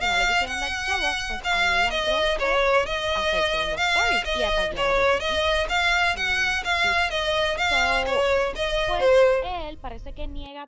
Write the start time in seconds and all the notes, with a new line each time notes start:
0.00 F5
0.46 F#5
1.44 F5
1.90 D#5
2.39 C#5
2.86 D#5
3.76 F5
4.25 D#5
4.76 C#5
5.19 D#5
5.69 F5
6.16 F#5
6.64 F5
7.10 D#5
7.57 F5
8.06 C#5
8.55 D#5
8.99 C5